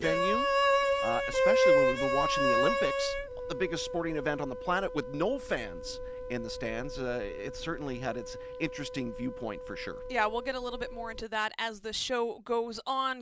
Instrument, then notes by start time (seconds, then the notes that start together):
violin
0.02 C#5
1.32 C5
1.96 C#5
3.27 B4